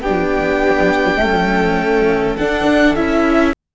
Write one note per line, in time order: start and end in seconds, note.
0.00 1.18 B3
0.00 1.21 D4
0.00 1.20 G4
0.00 2.36 G5
1.19 2.39 A3
1.19 2.37 C#4
1.19 3.53 A4
2.36 2.95 D4
2.36 2.96 D4
2.36 2.95 F#5
2.95 3.53 C#4
2.95 3.53 E4
2.95 3.53 E5